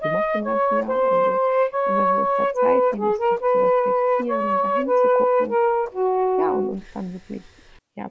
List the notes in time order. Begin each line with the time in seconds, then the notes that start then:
0.00 D#5
0.42 C#5
0.87 C5
1.70 C#5
2.53 B4
2.96 G#4
3.17 A#4
3.40 B4
4.27 C#5
4.85 B4
5.47 A#4
5.91 F#4